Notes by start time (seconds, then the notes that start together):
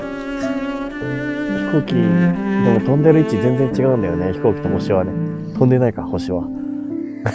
0.00 C#4
0.91 D4
1.89 F3
2.34 G3
2.80 A3
3.73 D3